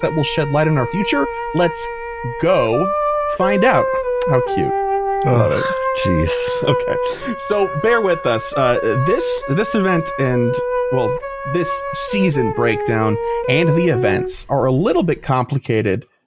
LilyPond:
\new Staff \with { instrumentName = "flute" } { \time 4/4 \tempo 4 = 134 ais'1~ | ais'4. c''8 d''4. c''8~ | c''4 b'4 g'2 | c''2 b'2 |
cis''2. d''8 cis''8~ | cis''8 b'8 cis''2 b'4~ | b'4 cis''2 b'8 a'8 | gis'4 ais'4 b'4 fis'4 | }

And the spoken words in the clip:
that will shed light on our future? Let's go find out. How cute. Love it. Jeez. Okay. So bear with us. Uh, this this event and well, this season breakdown and the events are a little bit complicated,